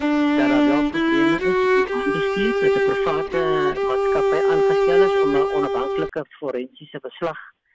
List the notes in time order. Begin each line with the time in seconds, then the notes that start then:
0.00 D4
0.93 E4
1.39 F#4
1.87 G4
3.32 F#4
3.75 G4